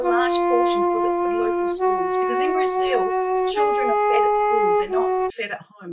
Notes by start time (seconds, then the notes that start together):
0.01 F4
1.76 F#4
3.52 G#4
4.86 F#4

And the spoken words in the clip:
large portion for the local schools because in Brazil, children are fed at schools. They're not fed at home.